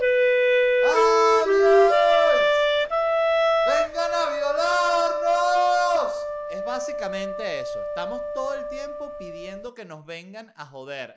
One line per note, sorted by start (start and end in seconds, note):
0.00 0.94 B4
0.94 1.42 A4
1.45 1.90 G4
1.90 2.86 D5
2.90 3.86 E5
3.86 9.66 D5